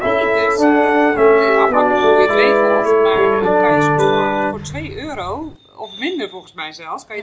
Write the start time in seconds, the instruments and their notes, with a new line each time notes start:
0.00 tuba C#4, trombone E4, horn A4, trumpet E5
0.57 trombone D4, tuba D4, trumpet F#5
1.14 tuba A3, trombone C#4, trumpet E5
1.44 horn G4
1.68 tuba B3, trombone D4, horn F#4, trumpet D5
2.01 tuba A3
2.28 tuba G#3, trombone E4, horn B4
2.84 tuba A3, horn A4, trumpet C#5
3.16 tuba G3
3.41 tuba F#3, trombone D4, trumpet D5
3.69 tuba D3
3.97 tuba G3, trumpet B4
4.25 horn G4